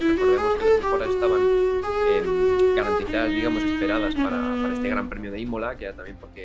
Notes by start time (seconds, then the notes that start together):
0.00 E4
0.17 F#4
0.37 G#4
0.61 A4
0.82 G4
1.04 F#4
1.83 G#4
2.24 F#4
2.82 G#4
3.08 D#4
4.16 C#4
4.28 B3